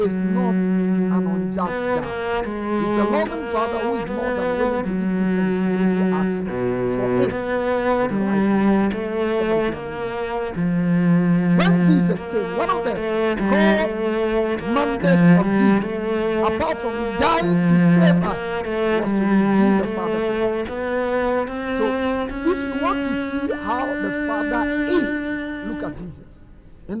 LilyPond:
\new Staff \with { instrumentName = "cello" } { \time 4/4 \tempo 4 = 74 fis2 b8 ais8 gis4 | ais4 b4 fis2 | b,4 b4 g4 a4 | ais4 f2 ais4 |
a8 g8 a4 ais8 f8 g8 a8~ | a8 ais4 f4 ais8 a8 g8~ | g8 a4 b4 c'4 cis'8~ | cis'4 d'2. | }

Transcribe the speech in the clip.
is not an unjust judge. He's a loving father who is more than willing to give good things to those who ask for it with the right motive. Somebody say an amen. amen. When Jesus came, one of the core mandates of Jesus, apart from dying to save us, was to reveal the Father to us. So, if you want to see how the Father is, look at Jesus. In